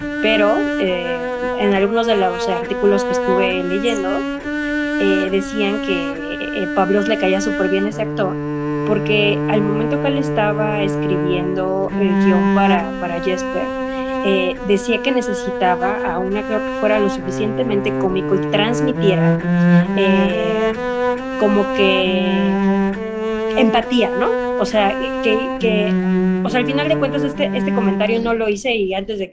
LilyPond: \new Staff \with { instrumentName = "cello" } { \time 4/4 \tempo 4 = 68 d'4 b4 ais4 b4 | cis'4 d'4 cis'4 d'4~ | d'4 d2.~ | d4. g4 c'4.~ |
c'8 b2 c'4 c8~ | c8 d4 e8 f8 g8 a8 b8 | c'4 g4 a4 b4 | c'4 fis4 d4 g4 | }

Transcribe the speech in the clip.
pero eh, en algunos de los artículos que estuve leyendo, eh, decían que eh, Pablos le caía súper bien ese actor, porque al momento que él estaba escribiendo el guion para, para Jesper, eh, decía que necesitaba a un actor que fuera lo suficientemente cómico y transmitiera eh, como que empatía, ¿no? O sea, que, que, o sea, al final de cuentas este, este comentario no lo hice y antes de